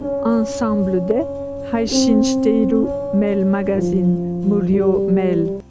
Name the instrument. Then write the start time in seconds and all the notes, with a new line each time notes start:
tuba
0.00 C#4
1.91 C4
2.81 C#4
3.77 F3
4.72 G3